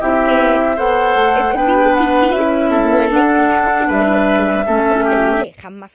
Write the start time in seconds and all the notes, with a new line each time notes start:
0.00 C4 E4 G4 E5
0.76 B3 A4 C5 F#5
1.15 A3
1.54 B3 D4 B4 G5
1.94 F#5
2.31 C#4 E4 E5
2.70 A4
3.09 D4 F#5
3.87 G3 B4 E5
4.65 A3 C#4 A4
5.04 G4